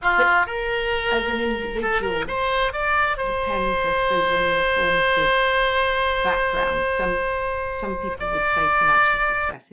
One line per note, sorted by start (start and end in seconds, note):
0.02 0.46 F4
0.46 1.81 A#4
1.81 2.01 A4
2.01 2.24 A#4
2.27 2.72 C5
2.72 3.17 D5
3.17 8.17 C5
8.19 9.53 D5